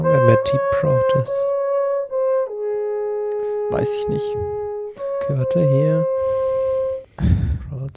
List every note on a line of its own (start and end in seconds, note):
0.02 0.42 C5
0.42 0.82 C#5
0.82 1.23 C5
1.25 2.08 C#5
2.09 2.47 C5
2.47 4.95 G#4
4.96 5.37 C#5
5.38 7.03 C5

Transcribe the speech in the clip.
Ahnung, wer Matty Proud ist. Weiß ich nicht. Okay, warte, hier. Proud